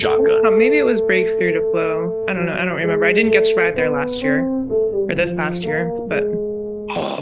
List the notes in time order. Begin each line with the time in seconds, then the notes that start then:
0.00 A3
2.34 F#3
2.81 G#3
3.26 A3
3.75 B3
4.21 C4
4.69 A3
4.91 G3
5.16 F3
5.63 A#3
6.09 G#3